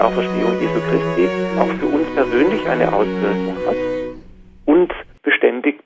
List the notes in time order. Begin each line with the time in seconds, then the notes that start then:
0.00 F#3 F#4 B4 D#5
0.59 E3 G#4 C#5
1.16 F#3 F#4 A#4
1.50 E4
1.77 B2 D#4 F#4 B4
2.37 D#3
2.65 E3
2.96 F#3 C#4 A#4
3.54 B2 D#4 B4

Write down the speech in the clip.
Auferstehung Jesu Christi, auch für uns persönlich eine Auswirkung hat und beständig